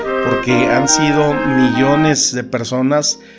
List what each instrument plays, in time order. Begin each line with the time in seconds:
0.00 bassoon C4, clarinet G4, flute D#5
0.06 oboe C5
0.45 bassoon D4, clarinet F4, oboe A#4, flute F5
0.87 bassoon D#4, clarinet D#4, flute G5
1.10 clarinet D4
1.28 bassoon C4, clarinet D#4, oboe C5, flute G#5
1.48 oboe G#4
1.70 bassoon G#3, oboe D#5, flute G5